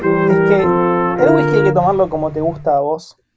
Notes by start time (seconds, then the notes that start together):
0.00 E3 G3 G4 C5
0.29 A#4
0.58 F3 C4 F4 A4
1.17 D3 A#3 A#4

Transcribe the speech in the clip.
es que el whisky hay que tomarlo como te gusta a vos.